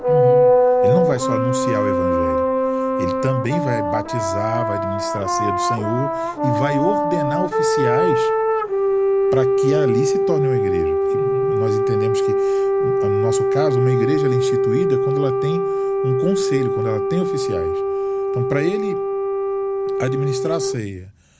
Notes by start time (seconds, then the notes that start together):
0.00 B3
1.16 C4
3.48 D4
4.04 E4
5.20 F4
5.79 E4
6.36 D4
7.51 A4
8.67 G4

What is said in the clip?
Uhum. Ele não vai só anunciar o evangelho. Ele também vai batizar, vai administrar a ceia do Senhor e vai ordenar oficiais para que ali se torne uma igreja. Porque uhum. nós entendemos que, no nosso caso, uma igreja é instituída quando ela tem um conselho, quando ela tem oficiais. Então, para ele administrar a ceia,